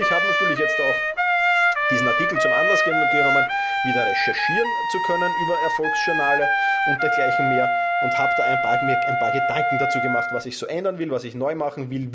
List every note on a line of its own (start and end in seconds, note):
0.00 0.56 D5
0.56 1.14 D#5
1.17 1.75 F5
1.75 2.33 D5
2.34 2.90 D#5
2.90 3.48 F5
3.48 4.36 G5
4.36 4.63 G#5
4.63 5.80 A#5
5.82 6.40 G#5
6.40 6.98 G5
6.98 10.47 F5